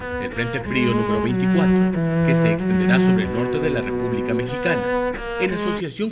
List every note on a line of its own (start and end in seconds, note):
0.00 0.31 B3
0.32 0.64 A#3
0.65 1.28 G#3
1.28 1.93 F#3
1.94 2.58 E3
2.58 3.22 F#3
3.22 4.48 B2
4.48 5.13 B3
5.16 5.48 A#3
5.49 5.80 G#3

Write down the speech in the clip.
el Frente Frío número 24, que se extenderá sobre el norte de la República Mexicana, en asociación